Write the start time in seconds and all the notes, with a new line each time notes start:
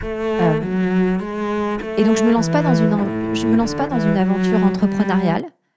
0.01 A3
0.61 F#3
1.19 G#3
1.81 A3
2.36 E3
3.01 A2
3.62 D3
3.90 E3
4.18 F#3
4.80 G3